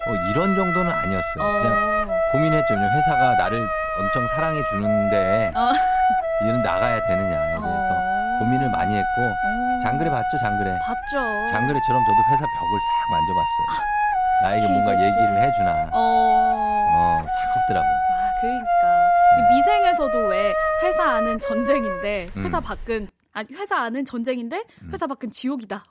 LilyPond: \new Staff \with { instrumentName = "flute" } { \time 4/4 \tempo 4 = 87 e''2 dis''4 e''4 | fis''4 dis''2 e''4 | fis''4 e''2 fis''4~ | fis''1 |
gis''4 a''4 ais''2 | gis''8 fis''8 f''2 fis''4 | gis''4 fis''2 f''4~ | f''4 dis''2 cis''4 | }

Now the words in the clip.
뭐 이런 정도는 아니었어요. 어. 그냥 고민했죠. 왜냐면 회사가 나를 엄청 사랑해 주는데 어. 이런 나가야 되느냐에 대해서 어. 고민을 많이 했고 어. 장그래 봤죠, 장그래. 봤죠. 장그래처럼 저도 회사 벽을 싹 만져봤어요. 나에게 뭔가 KBS 야. 얘기를 해주나. 어. 어, 차갑더라고. 아, 그러니까. 예. 미생에서도 왜 회사 안은 전쟁인데 회사 음. 밖은 아니 회사 안은 전쟁인데 회사 밖은 지옥이다.